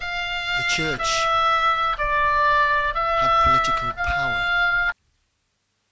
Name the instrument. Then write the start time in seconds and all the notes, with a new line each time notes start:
oboe
0.00 F5
0.98 E5
1.98 D5
2.94 E5
3.97 F5